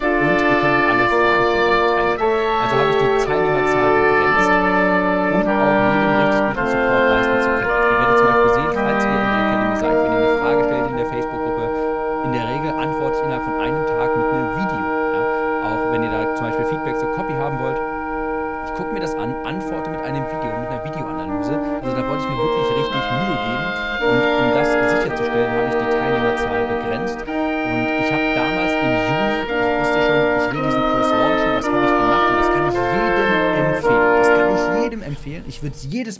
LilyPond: <<
  \new Staff \with { instrumentName = "oboe" } { \time 4/4 \tempo 4 = 55 d''2 e''4 d''4~ | d''4 ais'4 c''4 d''4 | dis''4 f''4 g''2~ | g''1~ |
g''1~ | g''4 f''2 dis''4~ | dis''4 g''2 f''4 | dis''4 d''4 c''4 ais'4 | }
  \new Staff \with { instrumentName = "oboe" } { \time 4/4 a'4 d''4 cis''4 a'4~ | a'4 g'4 f'2 | g'4 ais'2.~ | ais'1~ |
ais'1 | c''2 ais'8 gis'8 g'4~ | g'4 ais'2.~ | ais'8 a'8 ais'4 a'4 f'4 | }
  \new Staff \with { instrumentName = "horn" } { \time 4/4 f'2 a'8 g'8 fis'4 | d'2 c'4 ais4~ | ais8 dis'4 d'8 dis'2~ | dis'1~ |
dis'1~ | dis'2 d'4 ais4~ | ais4 dis'2 d'4 | dis'4 f'4. dis'8 d'4 | }
  \new Staff \with { instrumentName = "bassoon" } { \time 4/4 d'4 ais4 a4 d4 | fis4 g4 a4 ais4 | g4 ais4 dis2~ | dis1~ |
dis2 dis'4. d'8 | c'8 ais8 gis4 ais4 dis4~ | dis4 dis'2 ais4 | c'4 d'8 dis'8 f'8 f8 ais4 | }
>>